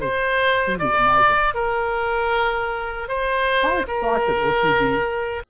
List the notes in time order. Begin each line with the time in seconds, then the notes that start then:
0.00 C5
0.78 D5
1.54 A#4
3.08 C5
3.87 A#4